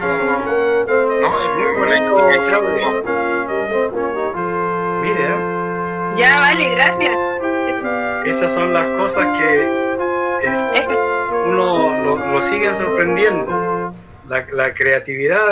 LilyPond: <<
  \new Staff \with { instrumentName = "trumpet" } { \time 4/4 \tempo 4 = 138 f''4 fis''4 f''8 dis''8 cis''4 | dis''4 f''4 dis''4 f''4 | dis''4 cis''4 c''2~ | c''2. f''4 |
a''4 g''4 f''4 e''4~ | e''4 f''4 g''4 gis''4 | g''4 f''4 cis''4 dis''4 | f''4 dis''4 cis''4 c''4 | }
  \new Staff \with { instrumentName = "horn" } { \time 4/4 gis'4 ais'4 c''4 ais'4~ | ais'8 gis'4. ais'8 c''8 f'4 | ais'8 c''8 f'8 g'8 a'2~ | a'2. c''4~ |
c''2 d''4 c''4~ | c''4. b'8 c''2~ | c''2 ais'4 gis'8 fis'8 | f'4 ais'8 c''8 f'8 g'8 a'4 | }
  \new Staff \with { instrumentName = "trombone" } { \time 4/4 cis'2 c'4 f'4 | dis'4 cis'4. c'8 cis'4~ | cis'8 c'8 cis'8 dis'8 f'2~ | f'1~ |
f'4 g'2.~ | g'4 f'4 g'4 f'4 | e'4 f'2 dis'4 | cis'4. c'8 cis'8 dis'8 f'4 | }
  \new Staff \with { instrumentName = "tuba" } { \time 4/4 cis'8 c'8 ais4 a4 ais4 | c'4 cis'4 g8 a8 ais4 | g8 a8 ais4 f2~ | f1 |
f'4 e'4 b4 c'4~ | c'4 d'4 e'4 f'4 | c'8 ais8 a4 ais4 c'4 | cis'4 g8 a8 ais4 f4 | }
>>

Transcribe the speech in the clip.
no, no. No, es Muy bonito, Claudia. Mire, ¿eh? Ya, vale, gracias. esas son las cosas que eh, uno lo, lo siguen sorprendiendo. La, la creatividad